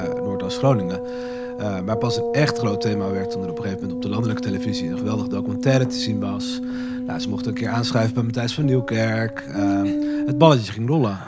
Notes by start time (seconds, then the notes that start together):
0.00 B3
1.91 A#3
3.80 B3
8.61 C#4
9.53 D4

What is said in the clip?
Noordoost-Groningen. Uh, maar pas een echt groot thema werd toen er op een gegeven moment op de landelijke televisie een geweldige documentaire te zien was. Nou, ze mochten een keer aanschrijven bij Matthijs van Nieuwkerk. Uh, het balletje ging rollen.